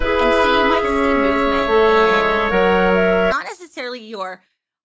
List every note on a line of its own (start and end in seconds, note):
0.00 0.82 E4
0.00 1.68 G#4
0.00 0.80 B4
0.00 2.49 E5
0.82 1.66 C#4
0.82 3.32 C#5
1.66 2.08 A3
1.66 2.50 A4
2.09 2.51 G#3
2.49 3.32 F#3
2.49 3.32 A#4
2.49 2.91 F#5
2.94 3.32 E5